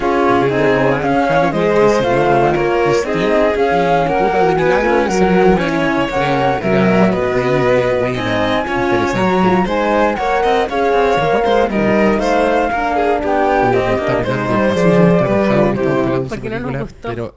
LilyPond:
<<
  \new Staff \with { instrumentName = "flute" } { \time 4/4 \tempo 4 = 118 cis''4 gis''4 f''4 dis''4 | f''4 cis''4 dis''4 f''4 | fis''4 gis''4 fis''4 gis''4 | fis''4 e''4 dis''2 |
gis''2 ais''4 gis''4 | fis''4 f''2 dis''4 | f''2 g''4 dis''4 | c''4 d''2 c''4 | }
  \new Staff \with { instrumentName = "violin" } { \time 4/4 gis'2~ gis'8 cis''8 c''4~ | c''4 ais'4 gis'2 | ais'4 b'4 ais'4 cis''4~ | cis''4 ais'4 b'2 |
dis''4 cis''2 c''4 | cis''8 dis''8 cis''4. c''8 ais'4 | c''4 ais'8 gis'8 g'2 | c''2 b'4 g'4 | }
  \new Staff \with { instrumentName = "horn" } { \time 4/4 f'4 dis'4 cis'4 gis'4 | f'2 dis'4 cis'4~ | cis'8 fis'4 f'8 fis'4 e'4 | cis'4 fis'2. |
dis'4 f'4 fis'8 f'8 dis'4 | ais'4 gis'4 ais'4 dis'4~ | dis'4 d'2 c'8 d'8 | dis'4 gis'4 g'8 f'8 e'4 | }
  \new Staff \with { instrumentName = "cello" } { \time 4/4 cis'4 c'4 cis'4 gis4 | a4 ais4 c'4 cis'4 | ais4 b8 cis'8 fis4 cis'4 | ais4 fis4 b2 |
c'4 cis'4 fis4 gis4 | ais8 c'8 cis'8 c'8 ais8 gis8 g4 | a4 ais4 b4 c'8 ais8 | gis8 g8 f4 g4 c4 | }
>>